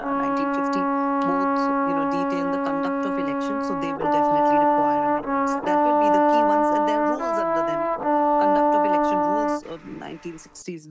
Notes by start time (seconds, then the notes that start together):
0.00 C#4
4.02 D4
5.22 C#4
5.63 D4
7.19 E4
8.02 D4